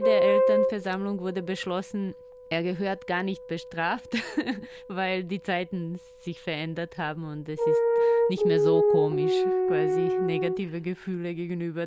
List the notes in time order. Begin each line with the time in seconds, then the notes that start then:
0.00 C5
0.76 B4
7.57 A#4
8.36 G#4
9.10 F#4